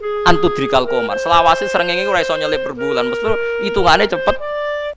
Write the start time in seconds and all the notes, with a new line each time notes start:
0.00 G#4
0.84 A#4
1.09 C5
2.76 A#4
4.11 C5
4.39 D5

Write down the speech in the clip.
antudrikal komar. Selawasi serengenge ora iso nyelip per bulan. Mesti hitungannya cepet